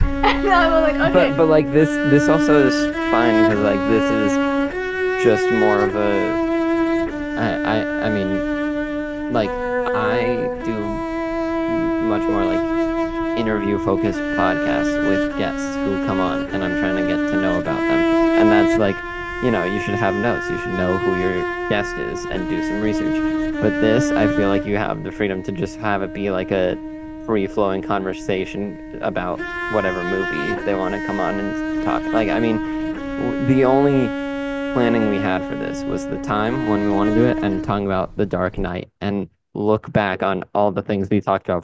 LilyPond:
\new Staff \with { instrumentName = "cello" } { \time 4/4 \tempo 4 = 51 cis'4. d'4 e'8 cis'4 | fis'4 e'4 d'2 | b4 e'2. | d'4 cis'4 d'4 e'4 |
f'2. dis'4 | d'4 dis'2.~ | dis'4 f'4 dis'2 | cis'2. dis'4 | }